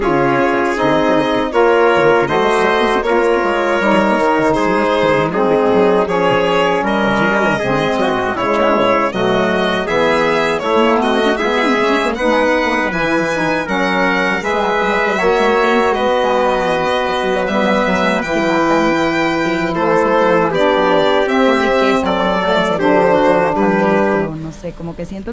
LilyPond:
<<
  \new Staff \with { instrumentName = "violin" } { \time 4/4 \tempo 4 = 79 cis''4 dis''4 cis''4 dis''4 | cis''2 c''4 gis'4 | cis''4 dis''2 cis''4 | dis''4 e''4 cis''8 dis''8 e''4 |
fis''4 gis''4 fis''4 e''4~ | e''4 dis''2 e''4 | g''2 c''4 d''4 | e''4 d''4 c''4 b'4 | }
  \new Staff \with { instrumentName = "trumpet" } { \time 4/4 gis'2 ais'4 c''4 | ais'2 gis'4 dis'4 | gis'4 ais'4 gis'8 fis'8 e'4 | fis'4 gis'4 e'8 fis'8 gis'4 |
b'2 ais'4 b'4 | cis''4 b'2.~ | b'2 a'4 g'4~ | g'4 a'4 g'8 fis'8 g'4 | }
  \new Staff \with { instrumentName = "saxophone" } { \time 4/4 f'4 dis'4 f'4 fis'4 | f'4 dis'2 c'4 | cis'2 c'4 gis4 | a4 b4 a4 b8 cis'8 |
dis'4 e'8 dis'8 cis'4 gis'4 | fis'2. b4 | e'2. d'4 | c'4. a8 d'2 | }
  \new Staff \with { instrumentName = "bassoon" } { \time 4/4 cis'4 c'4 ais4 a4 | ais8 gis8 g8 dis8 gis4. fis8 | f4 g4 gis4 cis4 | fis4 e4 a4 gis4 |
b4 e4 fis4 gis4 | ais4 b2 g8 fis8 | e2 a4 b4 | c'4 fis4 d4 g4 | }
>>